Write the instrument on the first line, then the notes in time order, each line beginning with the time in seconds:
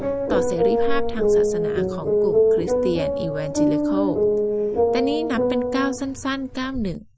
tuba
0.00 C#4
0.31 B3
0.57 A#3
1.17 G#3
1.74 F#3
2.05 G#3
2.31 A3
2.67 B3
2.94 C#4
3.54 D4
4.14 G#3
4.75 A#3
5.36 B3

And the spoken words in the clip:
ต่อเสรีภาพทางศาสนาของกลุ่มคริสเตียนอีวานจิลิคอลแต่นี้นับเป็นก้าวสั้นๆก้าวหนึ่ง